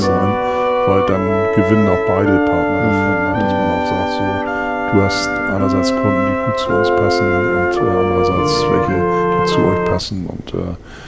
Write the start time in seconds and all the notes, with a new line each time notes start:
0.00 B3 F#4 B4 D5
1.11 C#4 E4 A4 E5
2.22 D4 F5
3.33 B3 G4 G5
4.45 F5
5.56 C4 E5
6.66 A3 F4 F5
7.75 A#3 D5
8.33 D3 F4 A#4
8.88 F3 A4 C5
9.48 D#4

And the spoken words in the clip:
sein, weil dann gewinnen auch beide Partner davon, mhm. halt, dass man mhm. auch sagt, so, du hast einerseits Kunden, die gut zu uns passen und äh, andererseits welche, die zu euch passen und äh,